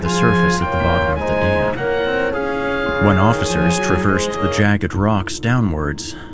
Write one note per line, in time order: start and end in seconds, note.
0.00 0.60 F3
0.00 1.19 F4
0.00 0.58 G#4
0.00 0.60 G#5
0.60 1.15 A#3
0.60 1.19 C#5
0.60 1.15 G5
1.15 1.73 G#3
1.15 1.76 D#4
1.15 1.77 C5
1.15 1.73 G#5
1.75 2.04 A#3
1.75 2.32 A#4
1.75 4.08 C#5
1.75 2.33 F#5
2.04 2.33 C4
2.32 2.91 C#4
2.32 4.62 G#4
2.32 3.47 F5
2.92 3.21 C#3
3.21 3.49 D#3
3.47 3.76 F3
3.47 4.05 G#5
3.76 4.05 F#3
4.06 4.34 G#3
4.06 4.34 C5
4.06 4.62 D#5
4.34 4.62 A#3
4.34 4.62 C#5